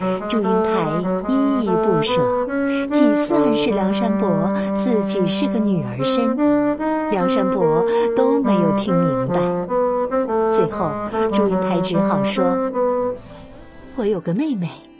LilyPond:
\new Staff \with { instrumentName = "bassoon" } { \time 4/4 \tempo 4 = 146 fis8 gis8 a4 gis8 fis8 gis4 | a4 b4 cis'4 d'4 | d4 g2.~ | g2~ g8 c'4 d'8~ |
d'8 dis'4 c'4 ais4.~ | ais8 g4 c'4 f4 b8~ | b8 c'8 a4 gis4 a8 g8 | fis4 g4 c'4 b4 | }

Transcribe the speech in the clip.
祝英台依依不舍，几次暗示梁山伯自己是个女儿身，梁山伯都没有听明白。最后，祝英台只好说：“我有个妹妹，